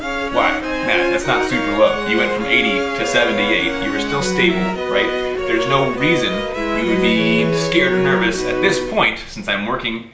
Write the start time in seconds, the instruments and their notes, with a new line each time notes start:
0.00 cello C#4, viola G#4, violin C#5 F5
0.33 viola D#4, violin F#5
0.61 cello C4, violin C5 G#5
0.91 cello C#4, viola F4
1.21 cello D#4, viola F#4, violin A#4 F#5
1.49 viola A#4, violin C#5 F5
1.78 cello G#3, viola G#4, violin F#5
2.12 violin C5
2.39 cello C#4, violin C#5 F5
2.99 cello B3
3.56 cello A#3, viola C#4, violin F#5
3.88 cello G#3
4.18 cello F#3, viola F#4, violin B4
4.48 violin A#4 E5
4.74 cello B3, violin B4 D#5
5.37 cello A#3, violin C#5
5.93 cello B3, violin B4 D#5
6.27 cello A#3
6.54 cello G#3, viola E4, violin E5
6.83 cello F#3, viola F#4, violin D#5
7.14 cello E3, viola G#4, violin C#5
7.73 cello F#3, viola F#4
7.89 violin A#4
8.19 viola E4
8.31 cello B2, viola D#4, violin F#4 B4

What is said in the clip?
Why? Matt, that's not super low. You went from 80 to 78. You were still stable, right? There's no reason you would be scared or nervous at this point, since I'm working